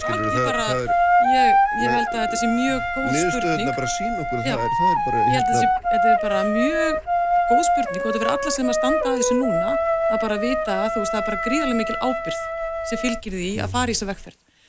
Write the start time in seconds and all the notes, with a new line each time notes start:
0.00 D#5
0.86 F5
1.24 G5
1.65 G#5
2.06 F5
4.55 A#5
4.96 G#5
5.37 F#5
5.83 F5
6.17 D#5
7.05 F5
7.85 C#5
8.61 D#5
9.01 B4
9.42 E5
10.24 D#5
10.65 E5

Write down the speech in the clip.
skilur, það, bara, það er, ég, ég held að þetta sé mjög góð spurning. niðurstöðuna bara sín okkur það er, það er bara, ég held að hérna, þetta er bara mjög góð spurning og þetta fyrir alla sem að standa að þessu núna að bara vita að þú veist það er bara gríðarlega mikil ábyrð sem fylgir því að fara í þessa vekkferð